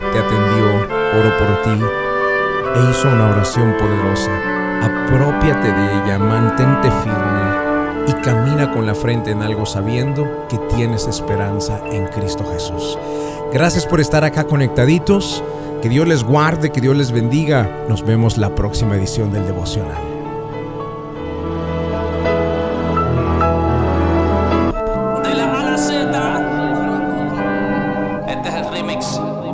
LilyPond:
<<
  \new Staff \with { instrumentName = "flute" } { \time 4/4 \tempo 4 = 68 d''4 f''4 d''4 e''4 | c''2 b'4 a'4 | d''4 e''4 fis''2~ | fis''1~ |
fis''1~ | fis''1~ | fis''1 | e''4 fis''2 b'4 | }
  \new Staff \with { instrumentName = "oboe" } { \time 4/4 b'4 c''4 d''4 b'4 | a'2 g'4 e'4 | fis'4 a'2.~ | a'1~ |
a'1~ | a'1~ | a'1~ | a'2. g'4 | }
  \new Staff \with { instrumentName = "clarinet" } { \time 4/4 g'4 a'4 g'2 | e'4 d'2 cis'4 | d'4. cis'8 d'2~ | d'1~ |
d'1~ | d'1~ | d'1~ | d'8 cis'8 d'2. | }
  \new Staff \with { instrumentName = "bassoon" } { \time 4/4 g4 a4 b4 c'4 | a8 g8 fis4 g4 a8 g8 | fis8 d8 a4 d2~ | d1~ |
d1~ | d1~ | d2~ d8 e8 fis8 g8 | a4 d2 g4 | }
>>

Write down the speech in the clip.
te atendió, oró por ti e hizo una oración poderosa, apropiate de ella, mantente firme y camina con la frente en algo sabiendo que tienes esperanza en Cristo Jesús. Gracias por estar acá conectaditos. Que Dios les guarde, que Dios les bendiga. Nos vemos la próxima edición del devocional. De la A la Z. Este es el remix.